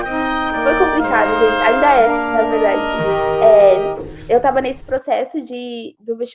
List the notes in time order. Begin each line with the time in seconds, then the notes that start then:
0.00 C4 D#4 D#5 G5
0.52 A#3 D5
0.98 G#3 C5 F5
2.01 A#3 D4 A#4
2.49 D#5
2.99 D#3 G4